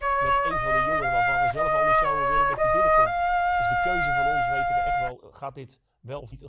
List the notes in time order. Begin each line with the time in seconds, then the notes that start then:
0.01 C#5
0.50 D#5
1.01 F5
1.55 D#5
2.03 C#5
2.57 D#5
3.06 F5